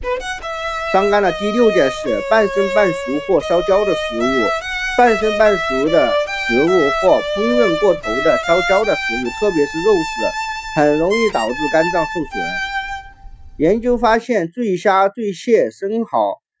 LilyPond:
\new Staff \with { instrumentName = "violin" } { \time 4/4 \tempo 4 = 146 b'8 fis''8 e''2 dis''4~ | dis''4 cis''2.~ | cis''16 dis''2 e''4 fis''8.~ | fis''16 e''8 dis''8 e''4 d''4 g''8.~ |
g''16 e''4 d''2~ d''16 e''8~ | e''8 f''4 g''4 a''4.~ | a''2. c'''8 ais''8 | a''2 g''2 | }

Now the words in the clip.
伤肝的第六件事：半生半熟或烧焦的食物。半生半熟的食物或烹饪过头的烧焦的食物，特别是肉食，很容易导致肝脏受损。研究发现，醉虾、醉蟹、生蚝